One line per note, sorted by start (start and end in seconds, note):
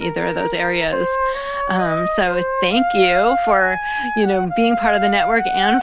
0.00 0.89 A#4
0.90 1.33 C5
1.33 1.78 C#5
1.78 2.23 D#5
2.26 2.70 C5
2.70 3.59 F5
3.59 4.23 G#5
4.23 4.46 F#5
4.49 5.36 F5
5.36 5.81 F#5